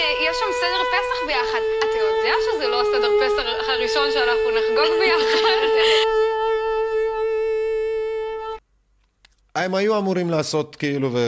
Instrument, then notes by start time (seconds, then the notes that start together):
violin
0.00 B4
1.32 A4
2.61 G#4
3.44 A4